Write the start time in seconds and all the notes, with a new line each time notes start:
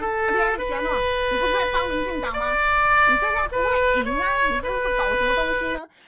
0.00 A4
0.58 B4
2.33 D5
3.51 B4
4.04 C#5
4.63 B4